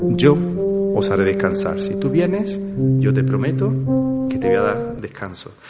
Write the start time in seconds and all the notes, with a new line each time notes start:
0.00 F3
0.55 G3
2.76 C3
3.86 C4
4.42 A#3